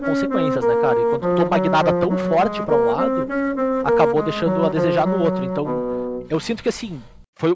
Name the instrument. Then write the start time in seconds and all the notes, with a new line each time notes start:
bassoon
0.00 C#4
0.29 C4
0.60 A#3
1.21 F3
1.51 F#3
1.79 F3
2.08 F#3
2.37 G#3
2.68 A#3
2.96 C4
3.28 C#4
3.55 C4
3.85 A#3
4.16 G#3
4.44 F#3
4.75 F3
5.03 F#3
5.63 B2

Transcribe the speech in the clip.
consequências, né, cara? E quando tu toma guinada tão forte pra um lado, acabou deixando a desejar no outro. Então, eu sinto que assim, foi,